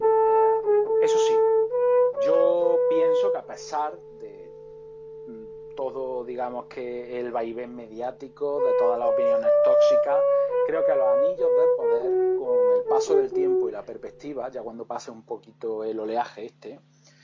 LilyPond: \new Staff \with { instrumentName = "horn" } { \time 4/4 \tempo 4 = 140 a'4. gis'8 a'2 | b'4 cis''4 b'2 | a'1~ | a'1~ |
a'1 | b'4 cis''4 d''4. cis''8~ | cis''8 b'8 cis''4. b'4 ais'8 | fis'4 b'4 a'8 g'8 fis'4 | }